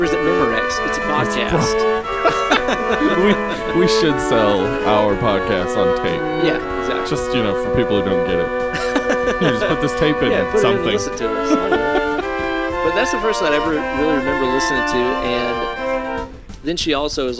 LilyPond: <<
  \new Staff \with { instrumentName = "oboe" } { \time 4/4 \tempo 4 = 118 d''2. cis''4 | e''4 d''2 cis''4 | a'4 b'4 cis''4 dis''4 | fis''4 e''4 dis''4 d''4~ |
d''1~ | d''2 e''4 f''4 | g''4 a''4 ais''4 g''4 | a''2 g''2 | }
  \new Staff \with { instrumentName = "violin" } { \time 4/4 a'4 b'2 a'4 | cis''4 b'2 a'4 | fis'4 gis'4 fis'2~ | fis'1~ |
fis'2. b'4~ | b'2 a'2 | c''2 d''4 c''4~ | c''4 d''2 c''8 ais'8 | }
  \new Staff \with { instrumentName = "trombone" } { \time 4/4 fis'2 e'4. fis'8 | g'4 fis'4 e'2 | fis'4 e'8 d'8 cis'4 b4~ | b4 cis'4 b2~ |
b2. fis'4~ | fis'4 g'4 e'4 d'4 | g'4 f'2 e'4 | f'2. e'4 | }
  \new Staff \with { instrumentName = "cello" } { \time 4/4 d'8 cis'8 b8 a8 gis4 a4 | ais4 b8 a8 gis4 a4 | d'4 cis'8 b8 ais4 b4 | dis4 ais4 b2~ |
b1~ | b2 cis'4 d'4 | e'4 f'4 ais4 c'4 | f'8 e'8 d'8 c'8 ais4 c'4 | }
>>